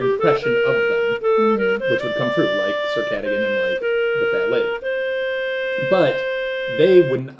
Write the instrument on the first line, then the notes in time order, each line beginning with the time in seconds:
clarinet
0.00 G4
0.18 A4
0.41 A#4
1.21 A4
1.57 A#4
1.80 C5
1.99 D5
3.23 C5
3.81 A#4
4.81 C5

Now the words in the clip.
impression of them, Mm-hmm. which would come through, like Sir Cadogan and like the Fat Lady. But they wouldn't